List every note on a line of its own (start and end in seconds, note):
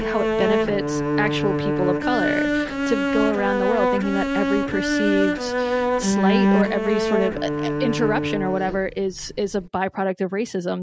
0.00 0.67 A3
0.68 2.01 D3
2.01 2.68 D4
2.69 3.34 C#4
3.34 4.01 B3
4.01 4.68 C#4
4.71 5.36 D4
5.36 6.02 B3
6.02 6.65 G3
6.65 7.32 A3
7.34 8.67 D3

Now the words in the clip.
how it benefits actual people of color to go around the world thinking that every perceived slight or every sort of uh, interruption or whatever is is a byproduct of racism.